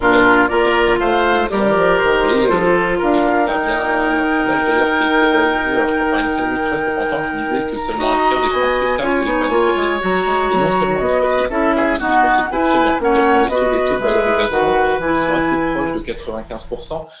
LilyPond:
<<
  \new Staff \with { instrumentName = "flute" } { \time 4/4 \tempo 4 = 120 ais'4 d''4 f''4 d''4 | c''2 f''4 g''4~ | g''1~ | g''2.~ g''8 ais''8~ |
ais''4 gis''2. | ais''2 dis''4 e''4 | fis''4 gis''4 fis''4 dis''4 | e''4 fis''4 gis''2 | }
  \new Staff \with { instrumentName = "oboe" } { \time 4/4 f'4 ais'4 c''4 ais'4~ | ais'4 a'4 ais'2~ | ais'1~ | ais'1 |
dis''2 cis''2~ | cis''2~ cis''8 b'8 a'8 gis'8 | fis'4 b'4 cis''4 b'4~ | b'1 | }
  \new Staff \with { instrumentName = "clarinet" } { \time 4/4 d'4 f'2 g'4~ | g'4 f'2 dis'4~ | dis'1~ | dis'1 |
fis'2 f'8 dis'8 f'4 | fis'2. e'4 | b4 e'4 cis'4 fis'4 | gis'4 fis'4 e'2 | }
  \new Staff \with { instrumentName = "bassoon" } { \time 4/4 ais,4 ais4 a4 g8 f8 | dis4 f4 d'4 dis'4~ | dis'4 dis2.~ | dis1 |
dis'4 b4 cis'8 b8 ais8 gis8 | fis8 gis8 fis4 b4 cis'4 | dis'4 e'4 ais4 b4 | gis4 dis4 e2 | }
>>